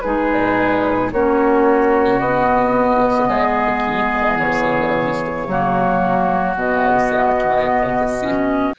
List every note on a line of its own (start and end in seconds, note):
0.00 1.12 G#3
0.00 1.12 D#4
0.00 1.12 G#4
0.00 1.09 B4
1.12 2.19 A#3
1.12 2.22 C#4
1.12 3.28 F#4
1.12 2.19 C#5
2.19 3.28 B3
2.19 5.48 B3
2.19 4.37 D#5
3.28 4.37 G#3
3.28 5.46 G#4
4.37 5.47 E3
4.37 6.56 C#5
5.47 6.55 F#3
5.47 6.55 A#3
5.47 8.73 F#4
6.55 8.73 B2
6.55 8.19 B3
6.55 8.73 D#5
8.19 8.73 C#4